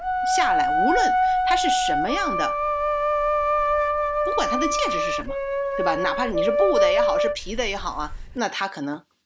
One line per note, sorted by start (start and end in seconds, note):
0.00 2.07 F#5
2.07 5.23 D5
5.26 6.31 C#5
6.32 7.37 D5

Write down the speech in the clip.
下来，无论它是什么样的，不管它的介质是什么，对吧？哪怕你是布的也好，是皮的也好啊，那它可能